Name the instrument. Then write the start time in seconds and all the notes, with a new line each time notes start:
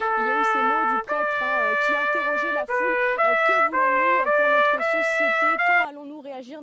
trumpet
0.00 A4
1.08 D5
2.68 B4
3.17 E5
3.72 C5
4.25 D5
4.78 E5
5.58 F5